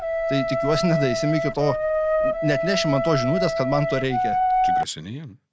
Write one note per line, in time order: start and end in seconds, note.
0.00 1.54 E5
1.57 2.32 D#5
2.32 4.05 E5
4.07 4.83 F#5